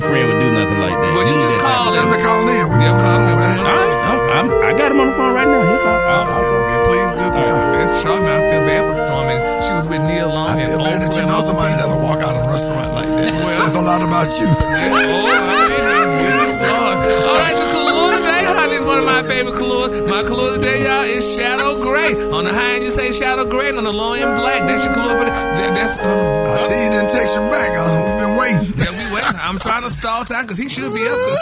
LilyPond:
<<
  \new Staff \with { instrumentName = "trumpet" } { \time 4/4 \tempo 4 = 67 dis''4 d''4 c''4 ais'4 | d''4 e''4 f''4 d''4 | ais'4 dis''4 f''4 g''4~ | g''2.~ g''8 ais''8~ |
ais''8 gis''8 g''8 f''2~ f''8~ | f''8 dis''2.~ dis''8~ | dis''2. f''4 | g''4 gis''2. | }
  \new Staff \with { instrumentName = "horn" } { \time 4/4 ais'2 a'4 f'4 | ais'2 c''4 ais'4 | f'4 g'4 ais'2~ | ais'1~ |
ais'8 gis'2 c''4 f'8~ | f'8 ais'4 gis'2~ gis'8~ | gis'1 | ais'4 c''2. | }
  \new Staff \with { instrumentName = "trombone" } { \time 4/4 g'4 f'2 d'4 | f'4 g'4 f'2 | d'4 dis'4. d'8 dis'4~ | dis'1~ |
dis'4. cis'4 c'4 cis'8~ | cis'4. c'2~ c'8~ | c'2. cis'4~ | cis'4 dis'2. | }
  \new Staff \with { instrumentName = "tuba" } { \time 4/4 dis4 ais4 f4 ais,4 | ais4 a8 g8 a8 f8 ais4~ | ais8 gis8 g8 dis8 ais4 dis4~ | dis2~ dis8 dis'4.~ |
dis'8 c'4 cis'8 c'8 ais8 a8 ais8 | gis8 fis8 dis8 gis2~ gis8~ | gis2. cis'8 c'8 | ais4 gis2. | }
>>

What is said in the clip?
friend would do nothing like that. Well, you ain't just that type call of Tell him dude. to call in. We Yeah, want call him. what All right, I'm, I'm, I got him on the phone right now. He'll call. I'll, I'll Okay, tell him. please do. Cause It's shocking me. I feel bad for Storm, and she was with Nia Long I and bad Oprah that you know somebody people. that'll walk out of a restaurant like that. Well- Well, says a lot about you. Yeah. Oh, I mean, yes, Lord. All right, the color today, honey, is one of my favorite colors. My color today, y'all, is shadow gray. On the high end, you say shadow gray, and on the low end, black. That's your color for the. That, that's. Uh, I see you didn't text you back. Uh, we've been waiting. Yeah, we waiting. I'm trying to stall time because he should be up.